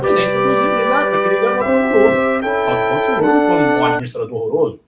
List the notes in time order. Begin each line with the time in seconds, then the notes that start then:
0.00 G3 G4 B4 D5
1.60 C4 C5 E5
2.41 C#4 E4 A4 G5
3.22 D4 F#5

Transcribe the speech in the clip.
direita, inclusive, diz: ah, preferiria votar no Lula. Afinal de contas, o Lula não foi um administrador horroroso.